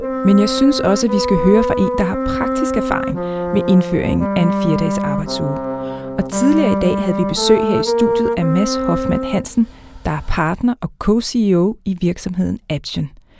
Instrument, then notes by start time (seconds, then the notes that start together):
bassoon
0.00 C4
1.06 B3
2.09 C4
3.13 F3
4.18 G3
5.24 C3
6.31 G3
7.35 A3
7.84 A#3
8.38 C4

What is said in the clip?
Men jeg synes også, at vi skal høre fra en, der har praktisk erfaring med indføringen af en fire-dages arbejdsuge. Og tidligere i dag havde vi besøg her i studiet af Mads Hoffmann Hansen, der er partner og co-CEO i virksomheden Action.